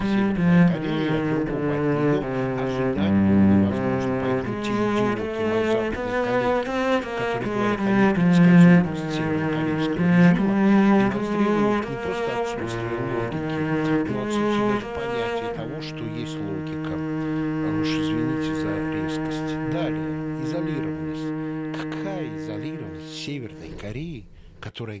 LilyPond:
\new Staff \with { instrumentName = "cello" } { \time 4/4 \tempo 4 = 81 g8 f8 dis4 d4 c4 | g,4 c4 gis4 a4 | b4 c'8 ais8 gis8 g8 f4 | dis4. f8 g4 gis4 |
ais4 ais,4 dis4 gis4 | ais4 dis2.~ | dis1~ | dis1 | }